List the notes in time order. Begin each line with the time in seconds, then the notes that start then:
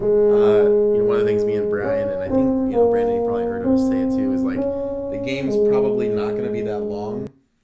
0.00 G#3
1.83 C#4
2.30 C4
2.72 A#3
3.63 C4
4.55 C#4
5.46 G#3